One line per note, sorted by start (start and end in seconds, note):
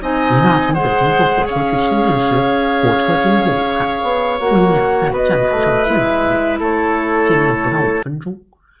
0.00 0.75 C4
0.00 0.73 D#4
0.00 0.73 D#5
0.00 0.73 G#5
0.73 1.49 G#3
0.73 4.39 G#4
0.73 1.46 C5
0.73 1.47 F#5
1.46 4.02 C#4
1.46 5.11 C#5
1.46 4.39 F5
4.02 4.39 B3
4.39 5.11 A#3
4.39 5.85 F#4
4.39 5.13 F#5
5.11 5.48 B3
5.11 6.59 B4
5.11 5.84 D#5
5.51 5.87 A3
5.84 6.59 G#3
5.84 8.03 E4
5.84 6.57 E5
6.59 8.03 A3
6.59 8.03 A4
6.59 8.03 C#5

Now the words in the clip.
李娜从北京坐火车去深圳时，火车经过武汉，父女俩在站台上见了一面。见面不到五分钟，